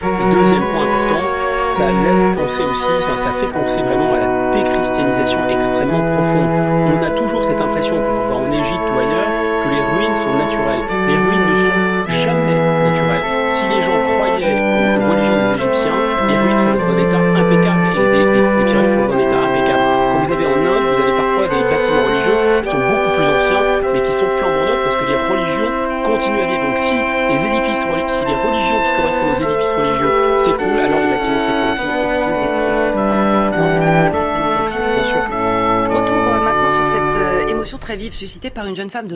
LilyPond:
<<
  \new Staff \with { instrumentName = "oboe" } { \time 4/4 \tempo 4 = 51 cis''2 dis''4 b'4~ | b'2.~ b'16 cis''8.~ | cis''4~ cis''16 d''4 e''4.~ e''16~ | e''16 g''8 f''8 e''4 d''4.~ d''16~ |
d''16 c''4 e''4 fis''4 g''8.~ | g''16 e''4.~ e''16 g''2 | a''4 e''4 fis''2 | e''8 fis''16 g''16 e''8 fis''8 e''8 d''4. | }
  \new Staff \with { instrumentName = "flute" } { \time 4/4 ais'8 b'8 cis''8 ais'8 b'4 fis'4~ | fis'4 gis'4 b'4~ b'16 a'8.~ | a'2~ a'16 gis'4 a'8.~ | a'16 b'4 c''4. b'16 a'16 b'8.~ |
b'16 g'4 c''2 d''8.~ | d''16 c''2.~ c''8.~ | c''4. b'8 a'4 b'4~ | b'8 g'8 a'2. | }
  \new Staff \with { instrumentName = "horn" } { \time 4/4 fis'2. dis'4~ | dis'4 e'2.~ | e'4~ e'16 fis'4 b4 c'8.~ | c'16 d'4 c'8 e'8 a'4 g'8 f'16~ |
f'16 e'4 g'4 a'4 g'8.~ | g'4~ g'16 e'2~ e'8.~ | e'4 a'8 g'8 fis'8 e'8 d'4~ | d'4. b8 cis'4 fis'4 | }
  \new Staff \with { instrumentName = "cello" } { \time 4/4 fis8 gis8 ais8 fis8 b4 b,4~ | b,4 e4 gis4~ gis16 a8.~ | a16 gis4 fis4 e4 a8.~ | a16 g4 a8 g8 f4 g8.~ |
g16 c4 c'4 b8 a8 b8.~ | b16 c'2.~ c'8.~ | c'8 b8 a4 d'8 cis'8 b8 a8 | g8 e8 a4 a,4 d4 | }
>>